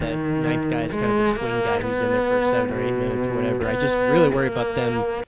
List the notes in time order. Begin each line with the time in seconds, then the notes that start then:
0.00 D#3
0.92 G#3
1.35 A#3
1.81 B3
2.70 B2
3.63 B3
4.33 A#3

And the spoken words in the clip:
that ninth guy as kind of the swing guy who's in there for seven or eight minutes or whatever. I just really worry about them